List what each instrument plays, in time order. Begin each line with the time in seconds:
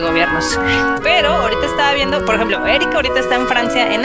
0.00 bassoon C#4, clarinet E4, oboe G#4, flute C#5
0.25 bassoon B3, clarinet D#4
0.49 bassoon A#3, clarinet C#4, oboe F#4
0.98 bassoon G#3, clarinet G#4, oboe B4, flute D#5
1.26 bassoon F#3
1.50 bassoon E3, flute C#5
2.00 bassoon F#3, clarinet F#4, oboe A#4
2.28 clarinet E4
2.51 bassoon B2, clarinet D#4, oboe F#4, flute B4
3.01 bassoon B3, clarinet F#4, oboe B4, flute D#5
3.53 bassoon C#4, clarinet E4, flute E5
3.79 oboe A#4